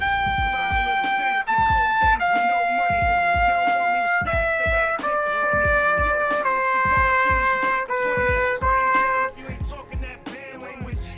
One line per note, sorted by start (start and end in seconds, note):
0.00 1.43 G5
1.46 2.18 A5
2.19 4.26 F5
4.26 4.97 E5
5.02 6.44 D5
6.44 7.87 C5
7.88 8.60 B4
8.61 9.33 C5